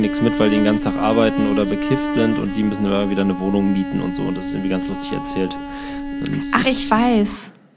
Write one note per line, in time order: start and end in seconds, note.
0.00 0.81 D4
0.81 1.63 C#4
1.63 2.45 D4
2.45 7.36 C#4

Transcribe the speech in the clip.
nichts mit, weil die den ganzen Tag arbeiten oder bekifft sind und die müssen immer wieder eine Wohnung mieten und so. Und das ist irgendwie ganz lustig erzählt. Ähm, Ach, ich weiß.